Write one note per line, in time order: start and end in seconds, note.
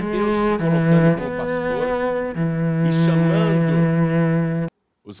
0.00 0.59 G#3
0.59 1.18 E3
1.18 2.35 B3
2.35 4.68 E3